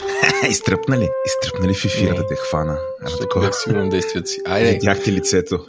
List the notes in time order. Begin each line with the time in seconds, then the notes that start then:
0.00 G4
0.60 A4
0.89 C5
1.48 B4
1.81 C5
3.00 B4
3.59 A4
4.20 G4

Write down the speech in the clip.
Изтръпна ли? Изтръпна ли в ефира да те хвана? Защото бях сигурен действията си. Айде. Видяхте лицето.